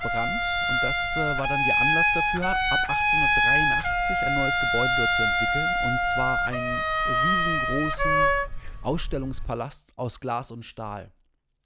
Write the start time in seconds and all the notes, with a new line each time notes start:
0.00 F5
1.42 G#5
2.41 F#5
2.88 G#5
3.84 F5
6.51 D#5
7.97 C#5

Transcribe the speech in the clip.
Brand und das äh, war dann der Anlass dafür, ab 1883 ein neues Gebäude dort zu entwickeln und zwar einen riesengroßen Ausstellungspalast aus Glas und Stahl.